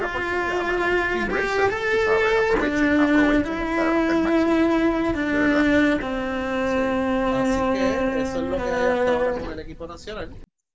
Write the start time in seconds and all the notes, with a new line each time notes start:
0.00 F4
1.29 G4
1.69 A4
2.59 D4
3.44 E4
5.14 D4
6.01 C4
8.58 B3